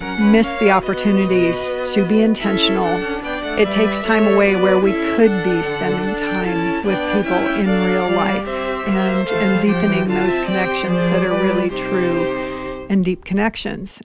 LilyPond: <<
  \new Staff \with { instrumentName = "violin" } { \time 4/4 \tempo 4 = 149 fis''4 f''4 dis''2~ | dis''2 e''4 fis''4 | g''8 fis''8 e''2 d''4 | e''4 fis''2~ fis''8 g''8 |
a''4 g''2 f''4~ | f''4 e''2 f''4 | g''4 a''4 g''4 d''4~ | d''4 c''2. | }
  \new Staff \with { instrumentName = "violin" } { \time 4/4 ais'8 b'8 cis''4 b'2~ | b'2 a'2 | d''2 cis''4 b'4 | a'1~ |
a'4 d''4 e''4 d''4~ | d''4 c''2.~ | c''4 f''8 e''8 d''8 c''4. | b'4 g'2. | }
  \new Staff \with { instrumentName = "viola" } { \time 4/4 cis'4. fis'2~ fis'8~ | fis'2 e'4 d'4~ | d'4 b'4 a'4 fis'4 | e'4 d'2. |
e'4 d'4 e'4 a'4 | g'2. a'4 | g'4 f'4 g'4 gis'4 | g'8 f'8 dis'2. | }
  \new Staff \with { instrumentName = "cello" } { \time 4/4 fis8 gis8 ais4 b4 b,4 | b2 cis'4 d'8 cis'8 | b8 a8 g4 a4 b4 | cis'4 d'4 d4 d'4 |
cis'4 b4 cis'4 d'4 | g4 c'4 ais4 a8 g8 | f8 e8 d8 c'4. f4 | g4 c2. | }
>>